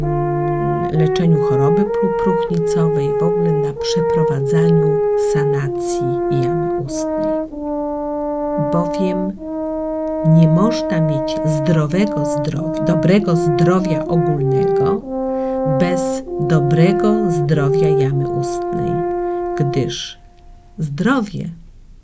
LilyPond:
\new Staff \with { instrumentName = "horn" } { \time 4/4 \tempo 4 = 96 f'4. fis'8 gis'4 ais'4 | gis'2 ais'4 gis'4~ | gis'4 f'2 dis'4 | d'2. dis'4~ |
dis'2. d'4 | dis'4 f'4 dis'8 f'8 g'4 | c'2 f'2 | g'4 f'2. | }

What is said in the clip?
leczeniu choroby próchnicowej, w ogóle na przeprowadzaniu sanacji jamy ustnej. Bowiem nie można mieć zdrowego zdrowia, dobrego zdrowia ogólnego bez dobrego zdrowia jamy ustnej, gdyż zdrowie